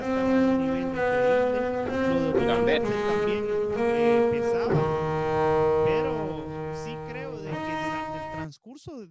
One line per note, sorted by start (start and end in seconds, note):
0.00 0.94 C4
0.94 1.87 B3
1.88 2.35 C4
2.37 2.83 A#3
2.83 3.76 G#3
3.76 4.70 A#3
4.72 7.51 D#3
7.51 8.45 D#4